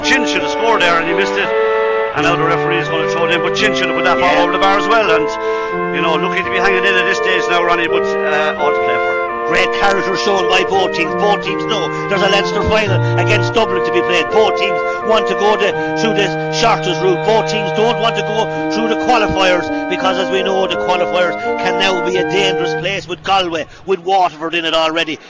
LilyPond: <<
  \new Staff \with { instrumentName = "trumpet" } { \time 4/4 \tempo 4 = 84 fis''2 e''4 d''4~ | d''4 e''4 d''4 c''4~ | c''4 d''2 dis''4 | f''4 d''2 dis''8 d''8 |
c''2 ais'4 d''4 | f''4 d''4 g''2~ | g''1~ | g''4 f''2 g''4 | }
  \new Staff \with { instrumentName = "horn" } { \time 4/4 a'4. b'8 cis''4 a'4 | b'4 c''4 a'2~ | a'4 ais'2. | c''4 ais'2.~ |
ais'4 a'4 f'4 ais'4 | c''4 ais'2.~ | ais'1 | c''2 ais'2 | }
  \new Staff \with { instrumentName = "trombone" } { \time 4/4 d'2 a'4 fis'4 | g'2 f'4 e'4 | f'2. g'4 | f'2. dis'8 f'8 |
g'4 f'8 dis'8 d'4 f'4~ | f'2 dis'2~ | dis'1~ | dis'2 d'4 ais4 | }
  \new Staff \with { instrumentName = "tuba" } { \time 4/4 d'8 cis'8 b8 g8 a4 d4 | g4 c'4 d'4 a4 | f4 ais4 a4 g4 | a4 ais4. a8 g8 f8 |
dis4 f4 ais,4 ais4 | a4 ais4 dis2~ | dis2 dis'4. d'8 | c'8 ais8 gis4 ais4 dis4 | }
>>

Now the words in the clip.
Chin, Chin should have scored there, and he missed it. And now the referee is going to throw it in, but Chin should have put that Yeah. ball over the bar as well. And you know, lucky to be hanging in at this stage now, Ronnie, but uh, all to play for. Great character shown by both teams. Both teams know there's a Leinster final against Dublin to be played. Both teams want to go the, through the shortest route. Both teams don't want to go through the qualifiers because, as we know, the qualifiers can now be a dangerous place with Galway, with Waterford in it already.